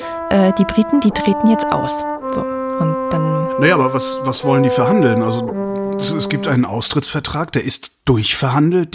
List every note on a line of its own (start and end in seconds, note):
0.00 1.09 E4
1.12 2.20 D4
2.20 4.38 C4
4.38 5.47 B3
5.49 6.58 G3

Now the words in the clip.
äh, die Briten, die treten jetzt aus. So. Und dann. Naja, aber was, was wollen die verhandeln? Also es, gibt einen Austrittsvertrag, der ist durchverhandelt.